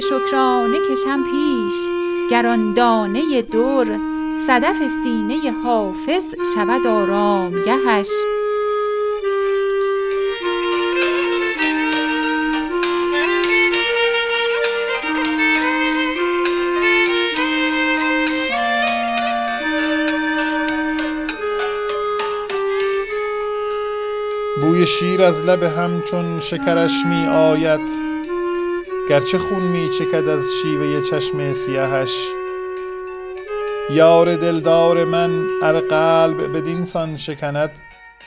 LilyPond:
\new Staff \with { instrumentName = "clarinet" } { \time 4/4 \tempo 4 = 52 g'4 f'2 dis'4~ | dis'4. f'4 g'8 gis'4 | g'4 f'4 dis'4 f'4 | ais'4 dis'4 f'4 dis'4 |
ais4 dis'4. gis'4 g'8 | gis'2. cis'4 | dis'8 f'8 fis'2.~ | fis'4 gis'4 fis'2 | }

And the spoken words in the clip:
شکرانه کشم پیش گران دانه در صدف سینه حافظ شود آرامگهش. بوی شیر از لب همچون شکرش می آید گرچه خون می چکد از شیوه چشم سیاهش. یار دلدار من ار قلب بدین سان شکند